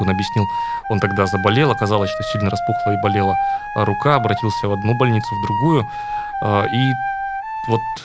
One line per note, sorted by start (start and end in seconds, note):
0.00 0.25 G#5
0.25 0.80 A#5
0.83 1.92 G5
1.92 2.47 D#5
2.48 3.02 F5
3.02 3.56 G5
3.56 4.11 G#5
4.11 4.37 F5
4.37 4.64 A#5
4.68 5.23 G#5
5.23 5.78 A#5
5.79 6.31 G#5
6.31 7.41 G5
7.41 7.96 A5